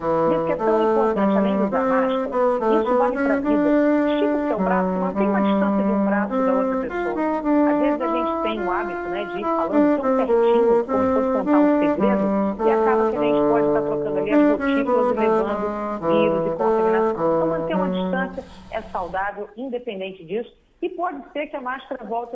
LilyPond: \new Staff \with { instrumentName = "bassoon" } { \time 4/4 \tempo 4 = 105 e4 a4 g4 c'4 | b8 a8 b8 cis'8 d'2 | fis4 g2 c'4 | f'8 dis'8 d'4 e'4 f'4~ |
f'8 e'8 d'8 c'8 ais4 c'4 | d'4 g4 a4 d4~ | d4 d'8 cis'8 b8 a8 gis4 | e4 a4 e4 fis4 | }